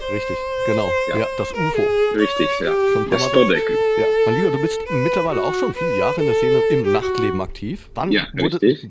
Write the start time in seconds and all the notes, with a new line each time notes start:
0.00 C5
1.53 A#4
1.73 G#4
2.19 C#5
2.65 G4
3.11 C#5
3.53 A4
4.85 B4
5.30 F#4
5.74 B4
6.18 A4
6.84 G4
7.01 F#4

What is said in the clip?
Richtig, genau. Ja. ja. das UFO. Richtig, ja. Schon das Mal Ja. Mein Lieber, du bist mittlerweile auch schon viele Jahre in der Szene im Nachtleben aktiv. Wann, ja, wurde, richtig.